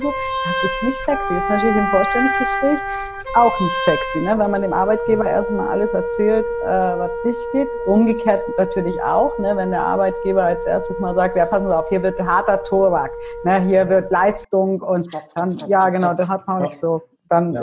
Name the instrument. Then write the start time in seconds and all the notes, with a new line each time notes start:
oboe
0.00 C5
1.08 G4
3.25 C5
4.34 A#4